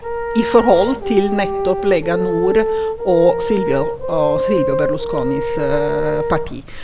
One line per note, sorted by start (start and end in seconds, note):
0.01 1.00 A#4
1.00 2.00 G4
2.01 2.98 A4
2.98 3.98 A#4
4.00 4.99 C5
4.99 6.49 A#4